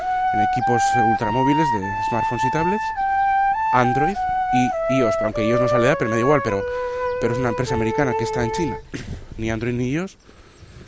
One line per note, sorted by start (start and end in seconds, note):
0.00 0.59 F#5
0.59 1.18 G5
1.20 1.79 A#5
1.81 2.96 A5
2.96 3.53 G5
3.53 3.82 A5
3.82 4.12 G5
4.13 4.72 F#5
4.72 5.30 E5
5.33 5.90 D5
5.90 6.47 C#5
6.47 7.65 B4
7.66 8.83 A4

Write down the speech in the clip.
en equipos ultramóviles de smartphones y tablets, Android y iOS, aunque iOS no sale de Apple, me da igual, pero, pero es una empresa americana que está en China. Ni Android ni iOS.